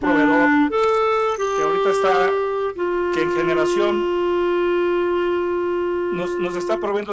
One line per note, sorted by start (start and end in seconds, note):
0.01 0.70 D4
0.70 1.37 A4
1.37 2.75 G4
2.75 6.89 F4